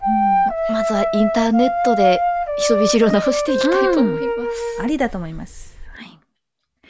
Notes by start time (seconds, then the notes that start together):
0.00 G5
0.49 E5
1.51 F5
2.46 D5
2.98 D#5
3.23 D5
3.47 C5
3.95 A#4